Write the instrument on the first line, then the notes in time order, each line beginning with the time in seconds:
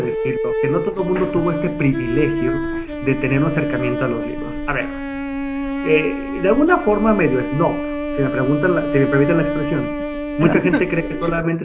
viola
0.00 A4
0.97 D4
1.92 E4
2.87 D4
4.77 C#4
6.66 D4